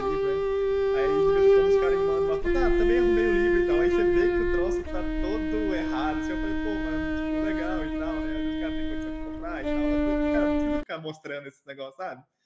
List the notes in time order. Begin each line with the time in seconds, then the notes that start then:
0.00 G4
2.43 F4
4.85 D#4
9.62 D4